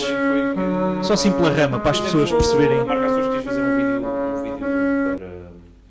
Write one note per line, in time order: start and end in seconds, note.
0.01 0.55 C#4
0.55 1.12 F#3
1.13 1.70 C#3
1.70 2.27 G#3
2.30 2.86 A#3
2.86 3.43 C4
3.44 4.00 C#4
4.00 4.57 C#3
4.60 5.17 C#4